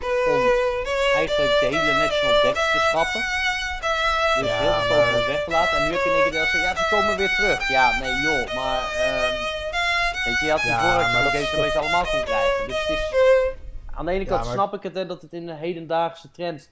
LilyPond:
\new Staff \with { instrumentName = "violin" } { \time 4/4 \tempo 4 = 142 b'2 cis''4 d''4 | e''4 d''4 e''4 fis''4~ | fis''4 e''4. d''4.~ | d''4 e''4 cis''4 fis''4 |
e''4 fis''4 g''4 fis''4 | dis''2. f''4 | fis''4 gis''8 fis''8 f''4 dis''4 | f''8 dis''8 cis''4 dis''4 c''4 | }